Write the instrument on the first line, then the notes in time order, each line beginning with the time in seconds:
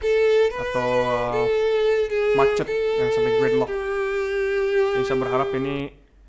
violin
0.01 A4
0.50 B4
1.32 A4
2.09 G#4
2.66 A4
3.66 G4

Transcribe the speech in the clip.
atau uh, macet yang sampai gridlock. Jadi saya berharap ini